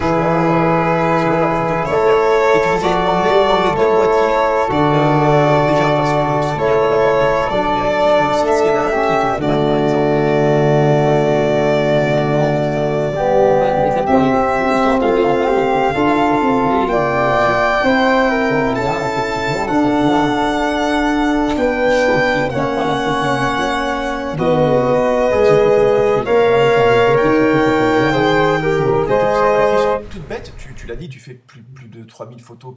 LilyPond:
<<
  \new Staff \with { instrumentName = "violin" } { \time 4/4 \tempo 4 = 64 b'2 cis''4 d''4 | cis''4 d''2 cis''4 | d''4 e''4 d''2~ | d''2. e''4 |
f''2 g''2 | a''4 fis''2 g''4 | fis''2 dis''2 | f''4 g''2 dis''4 | }
  \new Staff \with { instrumentName = "flute" } { \time 4/4 gis'2 a'2~ | a'1~ | a'4. g'8 fis'2~ | fis'2 g'2 |
f'8 g'8 a'4 d''4 c''8 ais'8 | a'2. b'4 | cis''2 b'2 | cis''2 c''8 ais'8 c''4 | }
  \new Staff \with { instrumentName = "trombone" } { \time 4/4 e'2. fis'4 | e'4 fis'2 e'4 | d'4. cis'8 a2~ | a2 b4 c'4~ |
c'4 f'2 e'4~ | e'4 d'2. | cis'2 fis'4 gis'4 | ais'2 gis'8 g'8 gis'4 | }
  \new Staff \with { instrumentName = "tuba" } { \time 4/4 e2 a4 f8 g8 | a4 d2 a4 | fis4 a4 d2~ | d2 g4 c'4 |
a4 d'8 c'8 ais4 c'4 | cis'4 d'2 b4 | ais2 b4 gis4 | ais4 dis'4 dis4 gis4 | }
>>